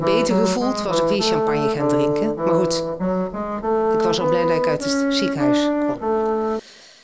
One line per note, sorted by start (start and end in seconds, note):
0.00 0.28 E3
0.28 0.58 F#3
0.59 0.87 G#3
0.87 1.17 E3
1.18 1.76 A3
1.76 2.36 D3
2.36 2.96 E3
2.99 3.29 F#3
3.33 3.61 G#3
3.61 4.17 A3
4.17 4.77 B3
4.79 5.36 C#4
5.36 5.96 D4
6.00 6.59 A3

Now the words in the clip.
beter gevoeld, was ik weer champagne gaan drinken. Maar goed, ik was al blij dat ik uit het ziekenhuis kon.